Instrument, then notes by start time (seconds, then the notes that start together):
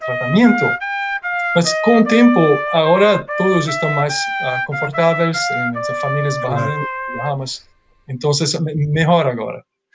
trumpet
0.00 D#5
0.43 F5
0.80 G5
1.22 F5
1.64 D#5
2.04 D5
2.83 C5
3.27 D5
3.66 E5
4.08 G5
4.71 F5
4.92 E5
5.33 F5
5.74 D5
6.54 C5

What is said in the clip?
tratamiento. Mas con el tiempo, ahora todos están más ah, confortables en las familias Claro. bahamas, Bahamas. Entonces, me- mejor ahora.